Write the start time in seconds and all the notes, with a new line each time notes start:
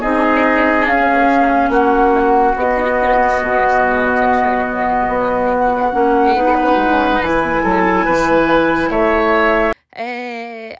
0.00 C4 D#4 G#4 D#5
0.86 C#4 F5
1.69 A#3 F#4 F#5
2.55 B3 D#5
3.42 B2
5.08 B3
5.53 F#5
5.92 A#3 C#4
6.35 B3 D#4 B4
6.76 G#3
7.21 E3 E4 G#5
7.63 F#3 A4
8.05 E3 B4
8.89 A3 C#5 E5